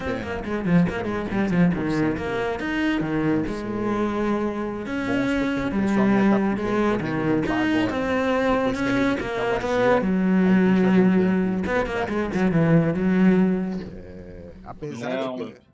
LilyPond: \new Staff \with { instrumentName = "cello" } { \time 4/4 \tempo 4 = 139 c'8 ais8 gis8 f8 ais8 gis8 g8 f8 | dis4 ais4 dis'4 dis4 | gis2.~ gis16 cis'8.~ | cis'4~ cis'16 g2 gis8.~ |
gis16 dis4 dis'4 c'4.~ c'16~ | c'16 cis'4 ais4 b4 fis8.~ | fis2. b8 ais8 | gis8 fis8 e4 fis2 | }